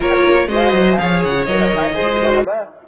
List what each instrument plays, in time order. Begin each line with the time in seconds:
0.00 cello A#3, viola F4, violin A#4 C#5
0.47 cello G#3, viola F#4, violin C5 D#5
0.73 cello F#3
0.98 cello F3, viola G#4, violin C#5 F5
1.24 cello C#3, violin F#5
1.45 cello F#3, viola A#4, violin D#5
1.72 cello D#3
1.92 viola G#4, violin C5
2.01 cello G#3
2.22 viola F#4